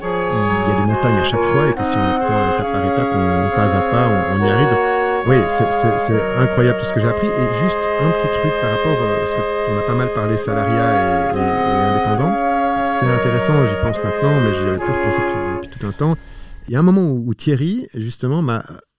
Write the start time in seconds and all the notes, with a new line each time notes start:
0.00 F3 G#4 C#5 G#5
0.47 F#3
0.87 G#3 F#4 C5
1.30 A#3 F4 C#5
1.74 C4 D#4 D#5 F#5
2.20 G#4 C5
2.61 C#4 C#5 F5
3.50 C4
4.36 A#3 F#4 F#5
5.23 G#3 G#4 F5
6.09 F#3 A#4 D#5
6.97 G#3 G#4 C5
10.44 C#4 C#5 F5
11.31 C4 D#5 F#5
12.16 C#4 C#5 F5
13.03 F#3 A#4 D#5
13.91 G#3 G#4 C5
14.34 F#4
14.78 C#3 F4 G#4 C#5